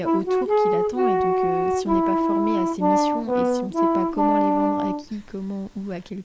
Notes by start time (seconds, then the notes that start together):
0.00 E4
0.24 F#4
0.45 G#4
0.92 F#4
1.83 E4
2.77 D4
3.24 B3
3.70 E4
4.13 D4